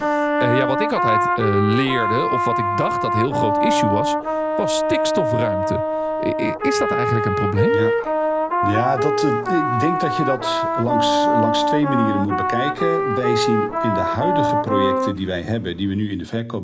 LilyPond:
\new Staff \with { instrumentName = "trombone" } { \time 4/4 \tempo 4 = 127 d'2 f'4 g'4 | f'2. d'4~ | d'4 dis'2.~ | dis'2 gis'2 |
ais'4 dis'4 f'8 fis'8 gis'4 | fis'2 e'4 d'4~ | d'4 cis'4 fis'4 g'4 | gis'4 e'4 d'4 c'4 | }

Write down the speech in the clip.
Uh, ja, wat ik altijd uh, leerde, of wat ik dacht dat heel groot issue was, was stikstofruimte. Is dat eigenlijk een probleem? Ja. Ja, dat, eh, ik denk dat je dat langs, langs twee manieren moet bekijken. Wij zien in de huidige projecten die wij hebben, die we nu in de verkoop